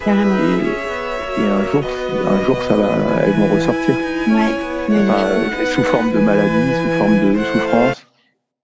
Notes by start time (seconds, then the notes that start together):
0.00 E4 G#4 B4 E5
0.29 D#4
0.62 C#4 C#5
0.88 B3
1.23 A#3 F#4
1.81 B3 B4 D#5
2.46 B2
3.03 E3 E4 G#5
3.69 E4
4.02 D#4
4.29 C#4 C#5
4.61 B3
4.90 A3 F#5
5.50 B3 D#4 B4
6.10 E3 E4 G#5
7.33 A3 C5 F#5
7.67 F5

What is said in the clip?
Et, et un jour, un jour, ça va, elles vont ressortir. Ouais. Mais, sous forme de maladie, sous forme de souffrance.